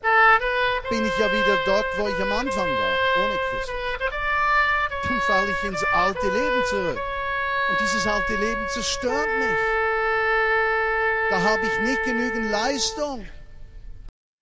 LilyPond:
\new Staff \with { instrumentName = "oboe" } { \time 4/4 \tempo 4 = 147 a'4 b'4 c''2~ | c''4 b'4 c''2~ | c''4 b'8. c''16 d''2 | cis''2 d''4 b'4~ |
b'4 cis''2.~ | cis''2~ cis''16 a'4.~ a'16~ | a'1~ | a'1 | }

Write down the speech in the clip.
bin ich ja wieder dort, wo ich am Anfang war, ohne Christus. Dann falle ich ins alte Leben zurück. Und dieses alte Leben zerstört mich. Da habe ich nicht genügend Leistung.